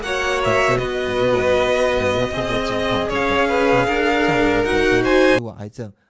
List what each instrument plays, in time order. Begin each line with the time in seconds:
0.00 cello A#3, viola F#4, violin C#5 F#5
0.44 violin E5
0.77 cello B3, violin B4 D#5
2.32 cello C4, viola G#4, violin D#5
3.09 cello C#4, violin C#5 F5
3.48 violin B4
3.87 cello D4, violin A#4
4.63 cello D#4, viola F#4, violin F#5
5.02 violin C5 G#5